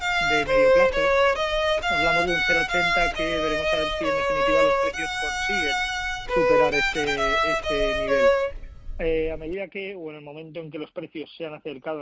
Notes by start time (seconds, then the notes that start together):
0.00 F5
0.46 C5
0.92 C#5
1.35 D#5
1.82 F5
2.27 F#5
2.68 F5
3.15 D#5
4.03 C#5
4.93 F#5
6.28 B4
6.72 G5
6.94 F#5
7.06 G5
7.17 E5
7.63 D#5
8.07 C#5